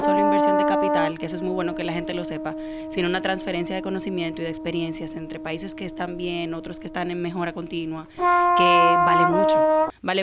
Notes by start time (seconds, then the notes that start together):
0.00 D4
1.11 D#4
8.18 F4
9.31 D#4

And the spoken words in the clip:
solo inversión de capital, que eso es muy bueno que la gente lo sepa, sino una transferencia de conocimiento y de experiencias entre países que están bien, otros que están en mejora continua, que vale mucho vale